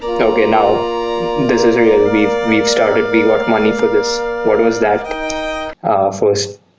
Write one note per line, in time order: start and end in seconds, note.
0.00 5.06 A#3
0.00 2.01 F4
0.00 5.04 D5
0.00 2.03 A#5
2.01 5.72 A#4
2.01 5.05 F5
5.04 5.73 D#4
5.04 5.71 D#5
5.04 5.72 G5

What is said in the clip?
okay, now this is real. We've we've started. We got money for this. What was that uh, first